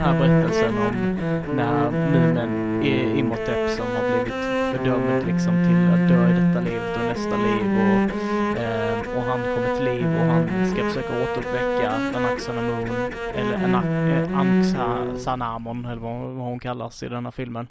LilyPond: \new Staff \with { instrumentName = "cello" } { \time 4/4 \tempo 4 = 126 e4 a8 gis8 fis8 e8 d4 | e4 a,2 a4 | b4 c'4 c4 f4~ | f2 ais4 gis4 |
g4 gis4 ais4 b4~ | b4 e4 fis8 gis8 ais4 | b4 cis'8 b8 ais4 b8 ais8 | gis8 fis8 e4 fis4 b,4 | }